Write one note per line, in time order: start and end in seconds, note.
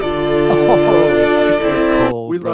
0.00 1.06 D3
0.00 1.60 F4
0.00 2.11 A4
0.00 2.11 D5
1.06 1.59 D4
1.60 2.11 C4
1.60 2.11 E4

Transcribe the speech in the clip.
Oh, No, you're kidding. cold, we bro.